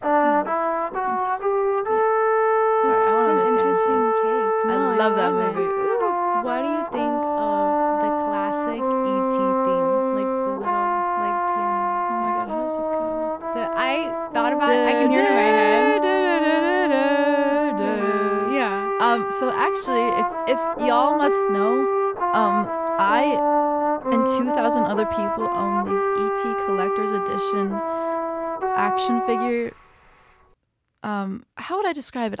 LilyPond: \new Staff \with { instrumentName = "trombone" } { \time 4/4 \tempo 4 = 65 d'8 e'8 fis'8 g'8 a'2~ | a'2 g'8 f'8 e'8 d'8~ | d'4. c'2 f'8~ | f'4. dis'4 e'4 d'8~ |
d'2.~ d'8 g'8~ | g'4. f'8 e'8 d'8 g'4 | f'8 e'8 d'4 c'8 d'8 e'8 f'8 | g'2 e'4 fis'4 | }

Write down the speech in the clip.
Hmm. And so, but yeah. Sorry, That's I went on an a interesting tangent. take. I No, love that it. movie. Ooh. What do you think of the classic ET theme, like the little like piano? That Oh my? God, how does it go? The I thought about. it. I can hear it in my head. Yeah. yeah. Um, so actually, if if y'all must know, um, I and two thousand other people own these ET collector's edition action figure. Um, how would I describe it?